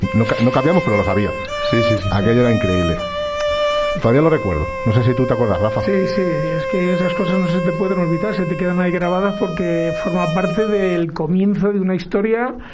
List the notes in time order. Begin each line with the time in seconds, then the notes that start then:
0.02 C5
1.47 D5
2.01 D#5
2.98 D5
4.00 C5
9.01 D#5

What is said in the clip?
No, ca- no cabíamos, pero lo sabía. Sí, sí, sí. Aquello era increíble. Todavía lo recuerdo. No sé si tú te acuerdas, Rafa. Sí, sí, es que esas cosas no se te pueden olvidar, se te quedan ahí grabadas porque forma parte del comienzo de una historia